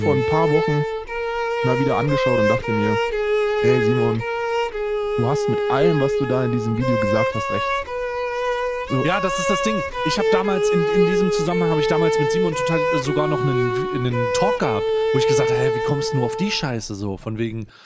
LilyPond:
\new Staff \with { instrumentName = "violin" } { \time 4/4 \tempo 4 = 115 a'2 ais'2 | c''4 ais'4 gis'2 | ais'4 gis'2.~ | gis'4 c''4 cis''4 b'4~ |
b'4 cis''2 b'8 a'8 | gis'2 a'2 | b'4 fis'2 b'4 | a'1 | }